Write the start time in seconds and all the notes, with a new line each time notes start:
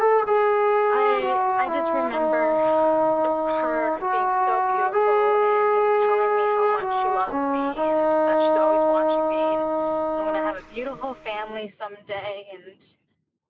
0.00 A4
0.26 G#4
1.21 F#4
1.67 E4
2.12 D#4
4.01 F#4
4.92 G#4
6.80 F#4
7.31 C#4
7.76 D#4